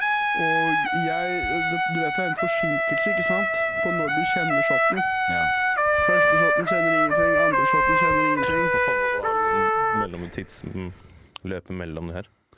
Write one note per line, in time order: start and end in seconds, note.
0.00 0.85 G#5
0.85 2.35 F#5
2.36 4.08 E5
4.08 4.50 F#5
4.50 4.92 E5
4.96 5.76 F#5
5.76 6.62 D5
6.66 7.09 E5
7.09 7.52 D5
7.52 8.36 C5
8.36 9.21 B4
9.23 10.09 A4